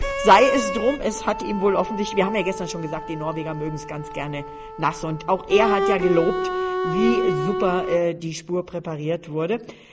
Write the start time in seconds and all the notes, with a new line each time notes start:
0.01 C#5
1.01 A4
5.49 G4
6.00 F#4